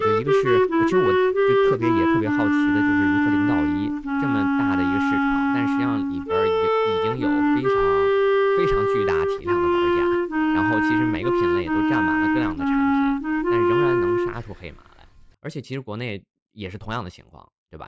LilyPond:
\new Staff \with { instrumentName = "clarinet" } { \time 4/4 \tempo 4 = 134 a'8 g'8 fis'8 e'8 fis'4 g'4 | e'4 d'2.~ | d'4 cis'2.~ | cis'2 a'2 |
d'4 g'2.~ | g'4 f'2 dis'4~ | dis'4 f'4 dis'2 | cis'4. dis'8 f'2 | }